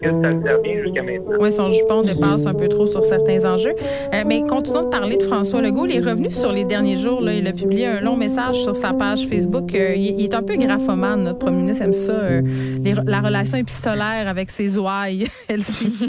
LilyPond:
\new Staff \with { instrumentName = "tuba" } { \time 4/4 \tempo 4 = 142 e4 a8 gis8 fis4 gis4 | a4 d4 gis4 a4~ | a4 cis'4 d'4 b4 | g4 c'4 f4 b4 |
c'4 f4 g4 c'4 | b4 c'4 f4 g4~ | g4 c'4 b4 c'4 | g4 c2. | }